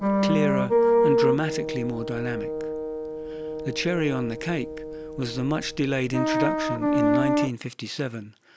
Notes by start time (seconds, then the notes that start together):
0.00 G3
0.68 A#3
1.36 D#3
6.12 D#4
6.79 D4